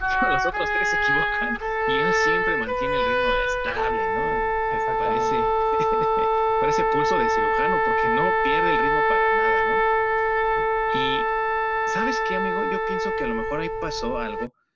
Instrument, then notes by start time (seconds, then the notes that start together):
oboe
0.00 F#4
0.52 G#4
1.60 A4
2.67 B4
3.75 A4